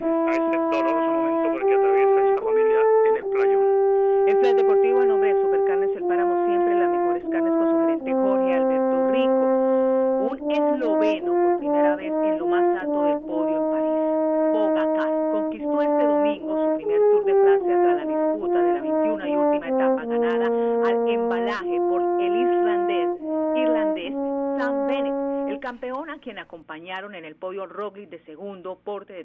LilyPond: \new Staff \with { instrumentName = "horn" } { \time 4/4 \tempo 4 = 75 e'2 g'4 a'4 | g'2.~ g'8 f'8~ | f'4 e'4 c'2~ | c'4 d'8 dis'8 f'8 d'8 dis'8 f'8 |
d'8 dis'2. d'8~ | d'8 dis'8 gis'8 g'8 f'8 dis'8 f'8 dis'8 | d'8 c'8 ais2 f'4~ | f'4 dis'4 cis'2 | }